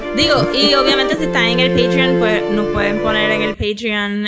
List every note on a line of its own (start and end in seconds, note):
0.00 1.16 A#3
0.00 0.61 D4
0.00 0.58 F4
0.00 1.17 D5
0.58 1.20 D#4
0.58 1.16 G4
1.16 2.34 F3
1.16 3.54 F4
1.16 2.92 A4
1.16 2.35 C5
2.38 3.54 D3
2.38 3.54 D5
2.95 3.54 B4